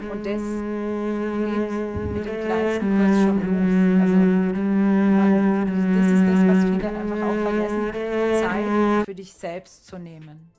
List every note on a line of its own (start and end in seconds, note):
0.00 2.26 G#3
2.26 2.80 A3
2.80 3.37 G3
3.42 4.53 F#3
4.53 5.66 G3
5.66 6.79 F#3
6.82 7.93 G#3
7.93 8.50 A3
8.51 9.05 G#3